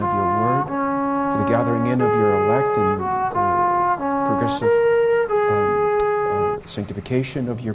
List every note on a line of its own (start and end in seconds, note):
0.00 0.66 F4
0.67 1.99 C#4
1.99 2.98 G#4
2.98 3.31 F#4
3.33 3.98 F4
3.98 4.61 C#4
4.61 5.27 A#4
5.28 6.60 G#4